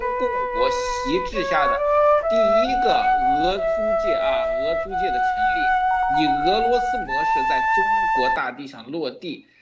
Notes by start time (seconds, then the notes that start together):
0.00 B4
1.33 C#5
1.77 D5
2.22 E5
2.64 F#5
3.55 E5
4.87 F#5
7.06 A5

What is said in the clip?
共国旗帜下的第一个俄租界啊，俄租界的成立，以俄罗斯模式在中国大地上落地。